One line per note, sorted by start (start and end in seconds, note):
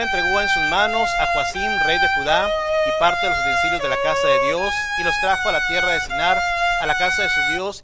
0.00 0.76 G5
0.77 1.53 F5
1.54 2.27 G5
2.27 3.03 D#5
3.03 3.79 F5
3.79 4.55 C#5
4.57 5.30 G#5
5.30 6.06 F#5
6.09 6.84 F5
6.84 7.59 F#5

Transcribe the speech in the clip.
entregó en sus manos a Joacim, rey de Judá, y parte de los utensilios de la casa de Dios, y los trajo a la tierra de Sinar, a la casa de su Dios